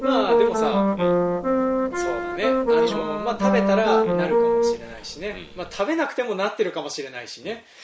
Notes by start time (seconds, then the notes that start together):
0.00 C4
0.27 A#3
0.52 A3
0.71 G3
0.97 F3
1.42 C4
1.91 F4
2.42 C4
2.65 A#3
2.89 G#3
3.39 G3
3.83 A3
4.05 F3
4.29 A#3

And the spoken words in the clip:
まあでもさうんそうだね。あの、ょ？まあ、食べたらうん。なるかもしれないしね、うん。まあ、食べなくてもなってるかもしれないしね、